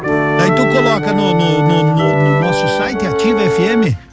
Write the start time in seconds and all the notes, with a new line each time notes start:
0.00 D3 A3 F#4 D5
0.48 G4 E5
0.96 D4 A4 F#5
1.97 G3 B4 E5
2.42 G5
2.89 A3 C#4 A4 F#5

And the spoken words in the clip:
Daí tu coloca no, no, no, no, no nosso site, Ativa FM